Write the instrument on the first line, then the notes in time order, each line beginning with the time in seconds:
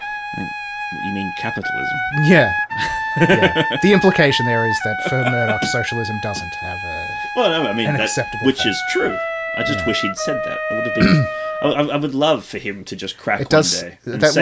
trumpet
0.00 G#5
1.61 F#5
2.12 G#5
2.69 A5
3.74 G#5
4.29 A5
4.80 F#5
5.86 G#5
8.57 F#5
9.09 E5
10.17 D#5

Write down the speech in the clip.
I think you mean capitalism. Yeah. yeah. the implication there is that for Murdoch, socialism doesn't have a. Well, no, I mean An that, acceptable which face. is true. I just Yeah. wish he'd said that. It would have been. I, I would love for him to just crack It does- one day and say